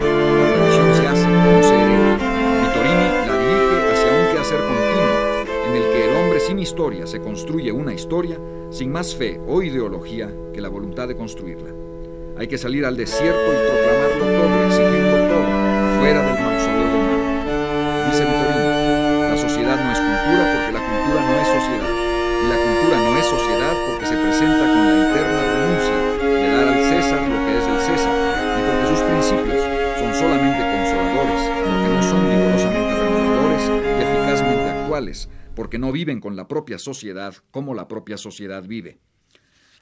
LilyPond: <<
  \new Staff \with { instrumentName = "violin" } { \time 4/4 \tempo 4 = 55 d''4 a'4 f''4 e''4 | d''4 c''4 b'2~ | b'1 | cis''4 d''4 e''2 |
fis''2 g''4 a''4 | ais''2 fis''2 | f''4 fis''2 f''4~ | f''4 dis''2 f''4 | }
  \new Staff \with { instrumentName = "violin" } { \time 4/4 f'8 g'8 a'8. f'16 c''4 g'8 a'8 | b'4 a'4 gis'2~ | gis'1 | a'2 b'4 a'4~ |
a'2 ais'4 c''4 | d''2 ais'4 gis'4~ | gis'4 ais'4 gis'2 | ais'2 gis'2 | }
  \new Staff \with { instrumentName = "viola" } { \time 4/4 a4 d'4 c'8 d'8 e'4~ | e'1~ | e'1~ | e'4 d'2 cis'4 |
d'2. dis'4 | f'2 dis'2 | cis'2 dis'4 cis'4~ | cis'2 c'4 gis4 | }
  \new Staff \with { instrumentName = "cello" } { \time 4/4 d8 e8 f8 g8 a8 b8 c'4 | gis4 a4 e2~ | e1 | a4 fis4 g4 a4 |
d2 d'4 c'4 | ais2 dis'4 c'4 | cis'4 ais4 c'4 cis'4 | ais4 fis4 gis4 cis4 | }
>>